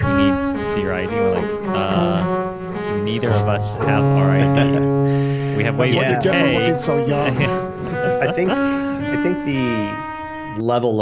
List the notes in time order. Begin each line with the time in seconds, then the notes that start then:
0.01 C#4
0.55 G#3
1.08 A#3
1.39 G#3
1.64 F#3
1.93 F3
2.19 F#3
2.74 G#3
3.26 G#2
3.82 C#3
6.28 C#4
6.55 B3
6.83 A#3
7.09 G#3
7.38 F#3
7.91 B3
8.47 C#4
9.00 D4
9.52 D#4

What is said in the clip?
we need to see your ID. And we're like, uh. Neither of us have our ID. We have ways That's what to you get for pay. looking so young. I think I think the level